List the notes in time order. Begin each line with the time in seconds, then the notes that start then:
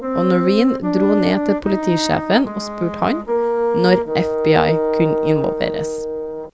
0.00 C4
0.81 D4
1.63 D#4
2.44 G#3
3.26 A#3
4.05 D#3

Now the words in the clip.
Og Noreen dro ned til politisjefen og spurte han når FBI kunne involveres.